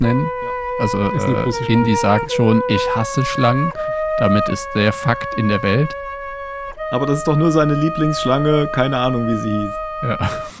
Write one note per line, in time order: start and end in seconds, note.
0.02 1.51 B4
1.51 2.26 A#4
2.28 2.98 B4
2.98 3.73 C#5
3.74 4.49 D#5
4.49 6.74 C#5
6.76 10.50 D#5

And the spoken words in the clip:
nennen. Ja. Also äh, Indy sagt schon, ich hasse Schlangen. Damit ist der Fakt in der Welt. Aber das ist doch nur seine Lieblingsschlange, keine Ahnung, wie sie hieß. Ja.